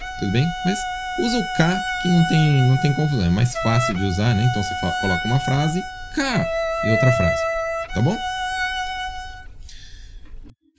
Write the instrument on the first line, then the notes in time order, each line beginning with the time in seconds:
violin
0.00 F#5
3.54 E5
3.95 F#5
6.30 E5
7.88 F#5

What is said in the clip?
Tudo bem? Mas usa o K que não tem, não tem confusão. É mais fácil de usar, né? Então você fala, coloca uma frase, K e outra frase. Tá bom?